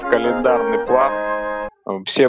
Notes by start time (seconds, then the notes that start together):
0.00 C#4 F4 G#4 F5
0.21 C4 D#4
0.43 A#3 C#4 A#4 G5
0.85 G#3 D#4 C5 G#5